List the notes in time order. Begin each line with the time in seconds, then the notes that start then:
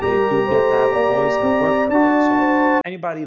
0.00 G3 G4 A#4 A#5
0.46 A3 C5
0.92 A#3 D5
1.42 C4
1.88 D4 F#4 A5
2.38 C5